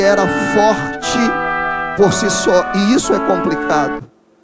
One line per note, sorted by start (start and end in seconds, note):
0.00 1.00 D3
0.00 0.99 C#4
0.00 0.97 A4
0.00 1.01 F#5
0.99 1.99 E3
0.99 1.97 B3
0.99 2.00 G4
0.99 1.98 E5
1.97 2.49 F#3
1.97 2.48 A3
1.97 3.00 F#4
1.97 2.98 D5
2.51 3.01 G#3
2.51 3.01 B3
3.00 3.99 A3
3.00 3.51 C#4
3.00 3.47 E4
3.00 3.99 C#5
3.47 3.99 D4
3.47 3.97 F#4